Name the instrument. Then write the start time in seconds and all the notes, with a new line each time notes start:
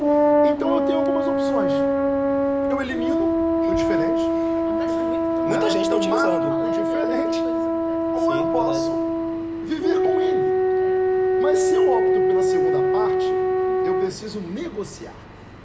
horn
0.00 D4
0.57 C#4
2.90 E4
9.80 F#4